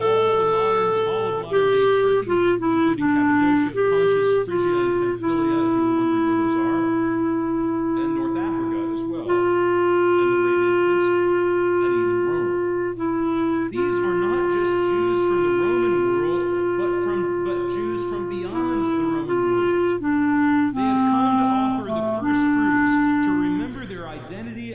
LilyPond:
\new Staff \with { instrumentName = "clarinet" } { \time 4/4 \tempo 4 = 81 a'2 g'4 f'8 e'8 | d'4 g'4 f'4 e'4~ | e'1~ | e'8 f'2.~ f'8~ |
f'4. e'4 f'4.~ | f'1~ | f'4 e'4 f'4 d'4 | c'4. a8 d'2 | }